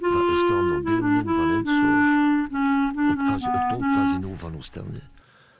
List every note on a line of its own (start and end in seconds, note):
0.00 0.82 F4
0.82 1.00 E4
1.00 1.22 D4
1.24 1.63 E4
1.63 2.48 D4
2.50 2.92 C#4
2.93 3.15 D4
3.15 3.36 C#4
3.39 3.77 B3
3.77 4.19 C#4